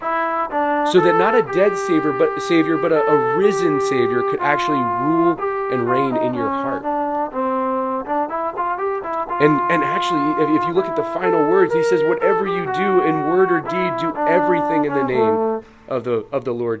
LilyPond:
\new Staff \with { instrumentName = "trombone" } { \time 4/4 \tempo 4 = 123 e'4 d'4 a'4 g'4~ | g'2 a'4 g'4~ | g'4 f'2 g'4 | f'8 dis'8 cis'4 d'4 c'4~ |
c'8 d'8 e'8 f'8 g'8 e'8 f'4~ | f'2 e'4 a'4 | ais'4 a'8 g'8 fis'2 | e'4 d'4. cis'8 a4 | }